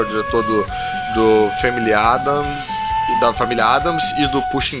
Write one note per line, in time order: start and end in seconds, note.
0.00 0.66 C#5
0.67 2.65 F#5
2.66 3.32 A5
3.33 4.65 F#5